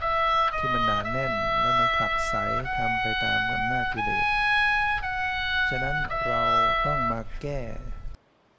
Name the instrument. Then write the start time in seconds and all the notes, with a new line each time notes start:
oboe
0.00 E5
0.51 D#5
1.04 E5
2.64 F#5
3.96 G#5
5.02 F#5
6.09 E5